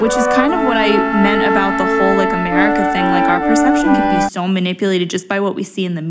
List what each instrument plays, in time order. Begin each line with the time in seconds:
0.00 bassoon B3, clarinet B3, oboe F#4, flute D5
0.46 bassoon A3, clarinet C#4, oboe A4, flute E5
2.49 bassoon D4, clarinet D4, flute F#5
2.93 bassoon C#4, clarinet E4, flute G5
3.38 bassoon D4, clarinet D4, flute F#5
3.82 bassoon G3, oboe B4, flute G5